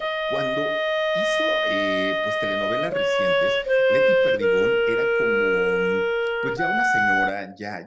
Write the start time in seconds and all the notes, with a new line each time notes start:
0.00 D#5
2.91 C#5
3.65 C5
4.39 A#4
6.57 F#5